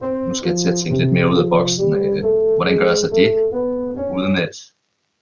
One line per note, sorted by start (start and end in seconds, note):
0.01 0.44 C4
0.44 0.88 F3
0.89 1.33 C3
1.33 1.77 F3
1.77 2.21 G3
2.22 2.63 A3
2.63 3.07 G#3
3.11 3.52 A3
3.52 3.96 B3
3.96 4.40 C#4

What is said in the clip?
Nu skal jeg til at tænke lidt mere ud af boksen. Øh, hvordan gør jeg så det, uden at